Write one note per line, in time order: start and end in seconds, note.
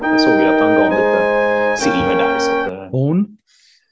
0.00 0.89 D#4
0.00 1.79 D#4
0.00 0.87 A#4
0.00 0.90 G5
0.87 1.78 G#3
0.87 1.77 C5
0.87 1.79 G#5
1.79 2.69 A#3
1.79 2.68 C#4
1.79 2.69 A#4
1.79 2.69 G5